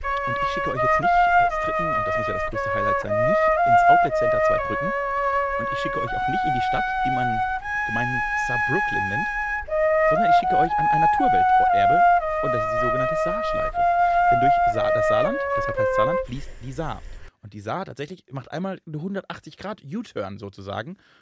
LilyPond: \new Staff \with { instrumentName = "flute" } { \time 4/4 \tempo 4 = 118 cis''4. dis''8 f''4 dis''4~ | dis''4 cis''4 dis''4 f''4 | dis''4 cis''2. | fis''2. gis''4~ |
gis''2. dis''4 | f''8 fis''8 gis''4 fis''4 f''4 | dis''2. f''4~ | f''4 dis''4 cis''4 c''4 | }